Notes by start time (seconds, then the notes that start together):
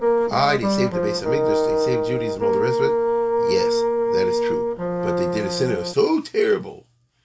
0.00 A#3
0.29 G#3
0.61 G3
0.90 F3
1.23 D#3
2.38 A#3
4.77 F3